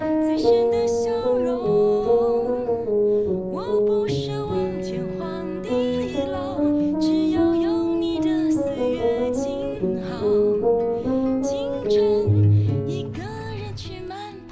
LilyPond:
\new Staff \with { instrumentName = "tuba" } { \time 4/4 \tempo 4 = 147 dis'4 ais2 b4 | gis4 ais4 b8 ais8 gis4 | fis4 gis4 cis4 fis4~ | fis2 b4 cis'4 |
d'4 dis'4 e'2 | dis'4 cis'8 b8 ais8 b8 cis'4 | fis4 gis4 ais4 c'4 | cis'4 gis4 gis,4 cis4 | }